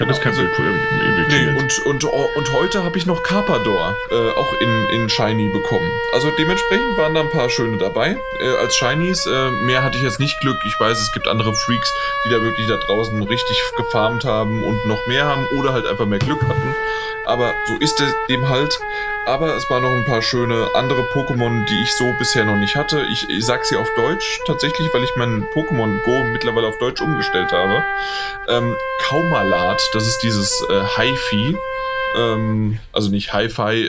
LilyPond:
\new Staff \with { instrumentName = "oboe" } { \time 4/4 \tempo 4 = 59 a'2 ais'4 b'4 | c''4 ais'2. | c''4 cis''4 dis''4 cis''4~ | cis''4 b'8 ais'8 b'2 |
a'4 gis'8 a'8 b'8 gis'8 cis''4 | b'4 gis'2 a'4 | b'4 a'4. g'4. | c''2 b'4 c''4 | }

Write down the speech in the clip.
habe jetzt kein also, Bild nee, und, und, und heute habe ich noch Carpador äh, auch in, in Shiny bekommen. Also dementsprechend waren da ein paar schöne dabei. Äh, als Shinies, äh, mehr hatte ich jetzt nicht Glück. Ich weiß, es gibt andere Freaks, die da wirklich da draußen richtig gefarmt haben und noch mehr haben oder halt einfach mehr Glück hatten. Aber so ist es dem halt. Aber es waren noch ein paar schöne andere Pokémon, die ich so bisher noch nicht hatte. Ich, ich sage sie auf Deutsch tatsächlich, weil ich mein Pokémon Go mittlerweile auf Deutsch umgestellt habe. Ähm, Kaumalat, das ist dieses äh, Hi-Fi. Ähm, also nicht Hi-Fi